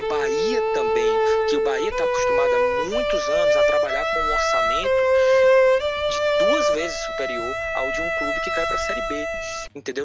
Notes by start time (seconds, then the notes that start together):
0.00 A4
1.91 B4
2.91 D5
3.88 E5
4.83 C5
5.80 D5
6.78 E5